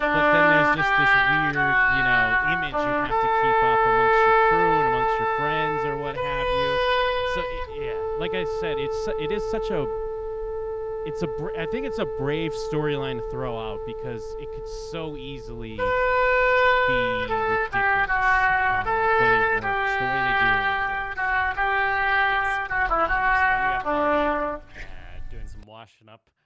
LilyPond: \new Staff \with { instrumentName = "oboe" } { \time 4/4 \tempo 4 = 78 d'4 g'4 fis'4. d'8 | a'1 | b'2 a'2~ | a'1~ |
a'1~ | a'8 b'2 a'8 g'8 fis'8~ | fis'8 a'4 g'2 fis'8 | g'4. fis'16 e'16 fis'4 d'4 | }